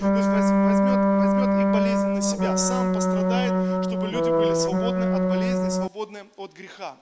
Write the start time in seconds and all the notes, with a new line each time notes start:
0.00 G3
2.37 F#3
4.11 E3
4.71 F#3